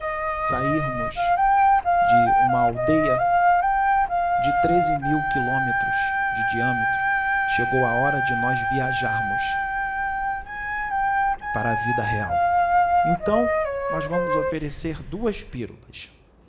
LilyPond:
\new Staff \with { instrumentName = "flute" } { \time 4/4 \tempo 4 = 132 dis''2~ dis''8 f''8 g''4 | f''4 g''8 f''8 dis''4 f''4 | g''4 f''2 g''4~ | g''1~ |
g''1~ | g''2. gis''4 | g''4 gis''2 f''4~ | f''4 dis''4 cis''4 c''4 | }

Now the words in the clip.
sairmos de uma aldeia de 13 mil quilômetros de diâmetro. Chegou a hora de nós viajarmos para a vida real. Então, nós vamos oferecer duas pílulas: